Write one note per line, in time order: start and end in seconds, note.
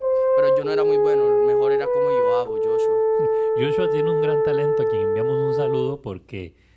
0.00 0.61 C5
0.61 1.82 G#4
1.82 2.44 B4
2.45 6.01 A4